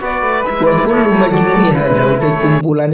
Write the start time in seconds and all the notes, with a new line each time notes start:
0.00 B3 F#4 B4 D5
0.21 A3
0.44 G#3 E4 E5
0.65 D5
0.88 A3 A4 C#5
1.09 G3
1.29 F#3 F#4 D5
1.74 G#3 E4 B4
2.19 A3 A4 C#5
2.40 G#4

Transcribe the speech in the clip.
Wa kullu majmu'i hadza kumpulan